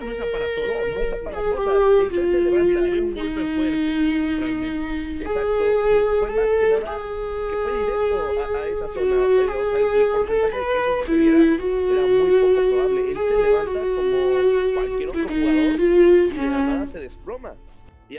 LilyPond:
\new Staff \with { instrumentName = "viola" } { \time 4/4 \tempo 4 = 114 ais'2~ ais'8 gis'8 g'4 | f'2 dis'2~ | dis'2 gis'2 | a'4 gis'2.~ |
gis'4 fis'4 gis'4. a'8 | b'4 e'4 fis'2~ | fis'4 gis'4 fis'2~ | fis'8. e'16 dis'4 f'4 cis'4 | }